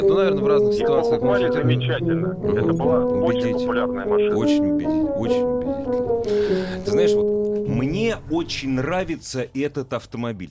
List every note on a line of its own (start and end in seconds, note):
0.00 0.39 G3
0.39 0.79 G#3
0.80 1.21 A#3
1.21 1.62 B3
1.62 2.00 B2
2.00 2.20 E3
2.20 2.40 F#3
2.42 2.59 G#3
2.59 2.80 E3
2.82 4.04 B3
4.04 4.41 G#3
4.41 4.82 D4
4.84 5.03 D#4
5.03 5.23 C#4
5.25 5.65 B3
5.65 5.85 C#4
5.85 6.06 B3
6.06 6.24 A#3
6.24 6.45 G#3
6.48 6.85 F#3
6.85 7.66 G#3
7.66 8.07 C#3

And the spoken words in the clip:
Нет, ну, наверное, в разных Их ситуациях покупали может быть... замечательно. Ну, Это была очень популярная машина. Очень убедительно, очень убедительно. Ты знаешь, вот мне очень нравится этот автомобиль.